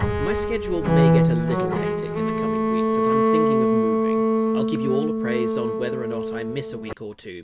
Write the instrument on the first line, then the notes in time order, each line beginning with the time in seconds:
double bass
0.00 G#3
0.86 E3
1.50 F#3
1.74 G#3
2.15 A3